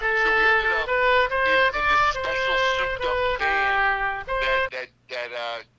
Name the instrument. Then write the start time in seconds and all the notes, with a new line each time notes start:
oboe
0.00 A4
0.86 B4
1.30 C5
1.72 D5
2.14 C5
2.99 B4
3.39 G4
4.27 C5